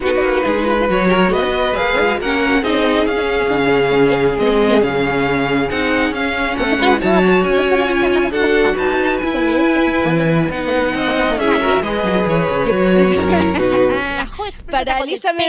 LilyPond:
<<
  \new Staff \with { instrumentName = "violin" } { \time 4/4 \tempo 4 = 137 b'2 cis''4 dis''4 | f''4 fis''4 dis''4 f''4~ | f''2 dis''4 f''4~ | f''4 fis''4 f''4 fis''4 |
a''4 gis''2 fis''4 | a''4 gis''2. | fis''2 e''4 dis''4 | cis''2. b'4 | }
  \new Staff \with { instrumentName = "violin" } { \time 4/4 fis'4 gis'8 b'4 ais'8 b'4~ | b'4 ais'4 gis'2~ | gis'1~ | gis'2. a'8 b'8 |
cis''2. a'4 | b'1~ | b'4 dis''4 gis'8 ais'8 b'4~ | b'2 ais'4 fis'4 | }
  \new Staff \with { instrumentName = "viola" } { \time 4/4 dis'2 fis'2 | gis'4 cis'4 dis'4 cis'4~ | cis'2 c'4 cis'4~ | cis'4 dis'4 cis'2 |
fis'2 f'4 fis'4~ | fis'4 e'2. | dis'2 e'8 fis'8 gis'4~ | gis'4 fis'4. e'8 dis'4 | }
  \new Staff \with { instrumentName = "cello" } { \time 4/4 b8 ais8 gis4 fis4 b4 | ais8 gis8 ais4 c'4 cis'4 | cis2 gis4 cis4~ | cis4 c'4 cis'4 a8 gis8 |
fis4 cis'2 d'4 | dis'4 e'2 e4 | b4 c'4 cis'4 gis8 fis8 | e8 cis8 fis4 fis,4 b,4 | }
>>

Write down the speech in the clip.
tema es que las líneas de expresión, perdónenme aquí, pero las líneas de expresión son eso, expresiones. Expresiones. Nosotros no, no solamente hablamos con palabras y sonidos que se forman en con nuestras O cuerdas sea, vocales. mira, me amé. Yo expreso. La jo Paralízame